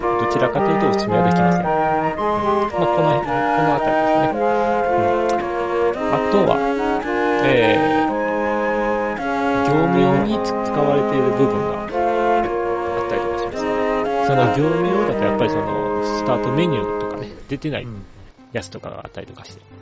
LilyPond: <<
  \new Staff \with { instrumentName = "flute" } { \time 4/4 \tempo 4 = 111 d''4 dis''4 f''4 g''8. ais''16 | c'''4 ais''4 gis''4 g''4 | f''2 cis''4 dis''4 | f''8 fis''8 gis''4 g''4 gis''4~ |
gis''4 f''2 dis''4~ | dis''2 f''4 cis''4~ | cis''4 dis''4 f''4 cis''4 | dis''8 cis''8 c''2. | }
  \new Staff \with { instrumentName = "horn" } { \time 4/4 ais'2 c''8 d''8 dis''4~ | dis''4 d''4 f''4 dis''4 | c''2 ais'4 gis'4~ | gis'4 ais'2 c''4~ |
c''4 gis'2.~ | gis'2 c''4 ais'4~ | ais'4 gis'2 ais'4~ | ais'4 gis'2. | }
  \new Staff \with { instrumentName = "saxophone" } { \time 4/4 f'4 g'4 gis'4 ais'4 | gis'8 g'8 f'4 ais'2 | gis'4 f'2 dis'4 | cis'8 dis'8 f'4 dis'2~ |
dis'4 cis'2 c'4~ | c'2 f'2~ | f'4 dis'4 cis'8 dis'8 f'4 | dis'1 | }
  \new Staff \with { instrumentName = "cello" } { \time 4/4 ais8 a8 g4 f4 dis4 | gis4 ais4 d'4 dis'4 | gis4 a4 ais4 c'4 | cis'4 d'4 dis'4 gis4~ |
gis4 cis'4 cis4 gis4~ | gis2 a4 ais4~ | ais4 c'4 cis'8 c'8 ais8 gis8 | g8 dis8 gis2. | }
>>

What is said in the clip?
どちらかというとお勧めはできません。うん。まあ、この辺、このあたりですよね。うん。あとは、えー、業務用につ使われている部分があったりとかしますので、そのはい業務用だとやっぱりその、スタートメニューとかね、出てないうんやつとかがあったりとかして、